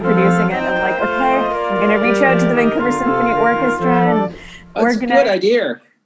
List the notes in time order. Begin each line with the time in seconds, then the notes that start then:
0.00 F3 C4 A4 F5
0.50 C4 D#4 C5 G5
0.77 A#3
0.99 A3 F4 F5
1.30 D#5
1.50 A#3 A#4 D5
1.76 G#3
2.01 G3 G4
2.27 F3
2.52 D#3 D#5
2.78 D3 F4 F5
3.02 C3 A4
3.30 D3 A#4
3.53 D#3
3.78 F3 A4 C5
4.03 D4 D5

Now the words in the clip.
producing it. I'm like, okay, I'm going to reach out to the Vancouver Symphony Orchestra, and That's to. Good idea.